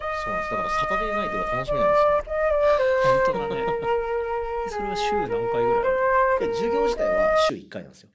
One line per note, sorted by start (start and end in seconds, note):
0.00 1.66 D#5
1.66 2.22 D5
2.26 2.50 D#5
2.50 2.78 D5
2.78 3.32 C5
3.32 4.70 A#4
4.70 5.26 G#4
5.28 5.83 A#4
5.83 6.38 C5
6.39 6.94 A#4
6.96 7.49 D#5